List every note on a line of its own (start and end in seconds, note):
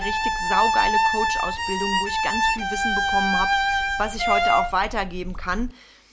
0.00 1.56 A5
1.56 2.06 A#5
2.06 2.58 A5
2.58 4.15 G5
4.19 4.71 F5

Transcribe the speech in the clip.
richtig saugeile Coach-Ausbildungen, wo ich ganz viel Wissen bekommen habe, was ich heute auch weitergeben kann